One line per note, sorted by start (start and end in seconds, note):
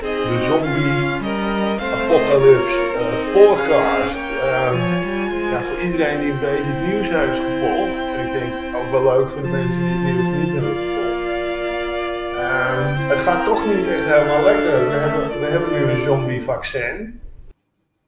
0.00 0.59 C4
0.00 0.60 D#4
0.00 0.31 G#4
0.00 0.62 D#5
0.32 0.62 F#4
0.60 1.78 C#4
0.60 1.19 C#4
0.60 1.23 F4
0.60 1.21 F5
1.19 1.78 G3
1.19 1.79 A#4
1.19 1.78 D#5
1.78 2.38 A3
1.78 2.37 C4
1.78 2.37 C5
1.78 2.08 F5
2.10 2.37 D#5
2.37 2.94 A#3
2.37 2.95 F4
2.37 3.26 A#4
2.37 2.96 C#5
2.94 3.53 C4
2.94 3.51 D#4
2.94 3.56 D#5
3.26 4.14 G#4
3.51 4.39 C#4
3.51 3.83 C#4
3.51 4.14 F5
3.84 4.12 C4
4.12 4.71 A#3
4.12 5.30 C#5
4.12 4.72 G5
4.45 4.72 D#4
4.72 5.03 F3
4.72 6.48 F4
4.72 5.89 G#5
5.03 5.31 G3
5.30 5.60 G#3
5.30 10.59 C5
5.61 5.90 A#3
5.91 9.43 C4
5.91 9.43 G5
6.48 9.42 E4
9.42 10.61 F3
9.42 12.65 F4
9.42 10.61 A5
10.60 12.36 A#3
10.60 12.95 D5
10.60 12.36 F5
12.36 12.94 B3
12.36 13.53 G5
12.65 12.95 D4
12.94 13.53 C4
12.94 14.43 E4
12.94 13.25 C5
13.26 13.56 A#4
13.53 14.12 C#4
13.53 16.50 A4
13.53 13.83 A5
13.84 14.13 G5
14.13 14.72 D4
14.13 14.72 F5
14.43 15.02 D4
14.73 15.32 A3
14.73 15.29 E5
15.03 15.31 C#4
15.29 16.51 D3
15.29 16.49 F4
15.29 16.47 D5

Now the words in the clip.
de Zombie Apocalypse podcast. ja, voor iedereen die een beetje het nieuws heeft gevolgd. En ik denk ook wel leuk voor de mensen die het nieuws niet hebben gevolgd. Het gaat toch niet echt helemaal lekker. We hebben, we hebben nu een zombie-vaccin.